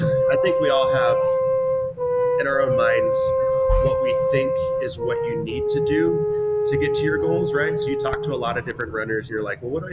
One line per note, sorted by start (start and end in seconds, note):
0.00 1.97 C5
1.97 2.47 B4
2.49 4.97 C5
4.97 5.47 A#4
5.47 8.47 G#4